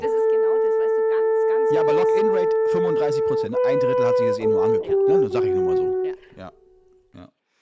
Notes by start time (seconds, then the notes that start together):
0.00 A4
3.51 B4
4.41 A4
4.87 G4
5.29 F#4